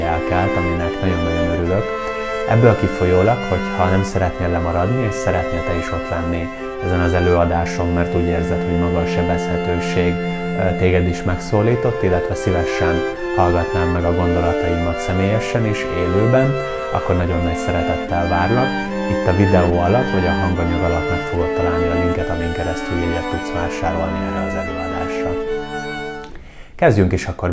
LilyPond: <<
  \new Staff \with { instrumentName = "violin" } { \time 4/4 \tempo 4 = 73 c''4 d''4 e''4 f''4~ | f''4 e''2.~ | e''16 g''8. f''2.~ | f''2. g''4 |
a''4 f''2 e''4~ | e''4 f''4 g''4 a''4 | g''4 f''4 e''4 fis''4~ | fis''4 e''2 fis''4 | }
  \new Staff \with { instrumentName = "violin" } { \time 4/4 g'2 c''2 | b'4 c''2. | g'4 a'2.~ | a'2 c''2~ |
c''4 d''2 c''4~ | c''2~ c''8 ais'8 c''8 a'8 | ais'4 a'2. | b'2 a'2 | }
  \new Staff \with { instrumentName = "viola" } { \time 4/4 e'4 d'4 a'2 | g'1 | c'1~ | c'2 a'4 g'4 |
f'8 g'8 a'4 g'2~ | g'4 c'4 d'4 dis'4 | d'2 cis'4 d'4~ | d'2 cis'4 a4 | }
  \new Staff \with { instrumentName = "cello" } { \time 4/4 c'4 b4 a4 d'4 | g4 c'2.~ | c'4 f2.~ | f2 f'4 e'4 |
f'4 d'4 b4 c'4 | ais4 a4 g4. fis8 | g4 d4 a4 d'8 cis'8 | b8 a8 g4 a4 d4 | }
>>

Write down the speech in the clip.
elkelt, aminek nagyon-nagyon örülök. Ebből kifolyólag, hogy ha nem szeretnél lemaradni, és szeretnél te is ott lenni ezen az előadáson, mert úgy érzed, hogy maga a sebezhetőség téged is megszólított, illetve szívesen hallgatnád meg a gondolataimat személyesen és élőben, akkor nagyon nagy szeretettel várlak. Itt a videó alatt, vagy a hanganyag alatt meg fogod találni a linket, amin keresztül jegyet tudsz vásárolni erre az előadásra. Kezdjünk is akkor